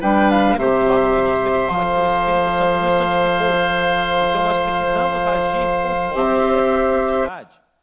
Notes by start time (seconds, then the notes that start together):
0.00 G3 D4 B4 G5
0.30 F5
0.56 C3 G4 C5 E5
1.70 F3 A4 F5
6.13 C4 G4 E5